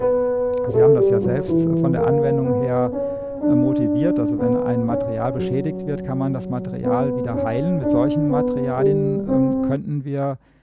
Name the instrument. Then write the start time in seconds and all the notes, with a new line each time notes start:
tuba
0.00 B3
0.73 A3
0.97 G3
1.22 F#3
1.48 E3
1.97 A#3
2.43 B3
2.92 C#4
3.40 D4
4.38 B3
4.88 C#4
5.36 F#3
6.83 B3
7.33 C#4
7.82 D4
8.29 B3
8.77 G3
9.28 C4